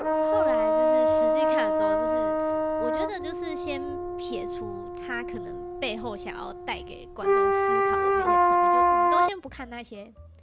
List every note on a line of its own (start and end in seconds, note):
0.00 3.10 D#4
3.11 7.23 F4
7.23 8.25 G4
8.25 9.28 F4